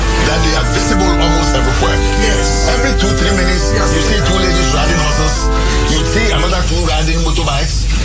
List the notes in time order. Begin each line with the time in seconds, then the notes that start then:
0.00 A3 E4 C#5 A5
0.32 G5
0.60 D4 A4 F5
1.79 B3 G4 G5
2.37 F5
2.95 C4 E5
3.57 B3 D4 D5
4.17 C4 E5
4.73 F#3 A4 D5
5.06 G#3 B3 B4
5.34 A3 C4 E4 C5
5.65 D4 F#4
5.92 E3 E4 G#4 B4